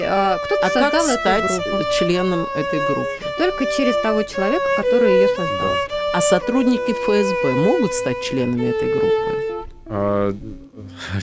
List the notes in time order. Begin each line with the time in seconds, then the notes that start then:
0.00 D5
1.07 E5
1.58 D5
2.12 C#5
3.21 D5
4.32 C#5
4.83 B4
5.35 C#5
5.89 D5
6.40 B4
8.57 A4